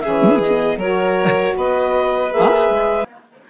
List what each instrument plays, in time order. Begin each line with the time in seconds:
0.00 saxophone C#4, violin G#4, clarinet E5
0.06 bassoon E3
0.39 saxophone B3, clarinet D#5
0.76 bassoon F#3, saxophone F#4, violin A#4, clarinet C#5
1.56 bassoon B3, violin B4, clarinet D#5
2.30 bassoon A#3, saxophone G#4, clarinet E5
2.69 bassoon G#3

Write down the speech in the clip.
mutig. ah?